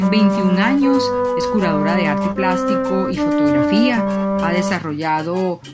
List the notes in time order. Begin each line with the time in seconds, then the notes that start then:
0.00 G3
0.80 B3
1.59 G3
2.35 C4
3.15 D4
3.94 G3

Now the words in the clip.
21 años es curadora de arte plástico y fotografía. Ha desarrollado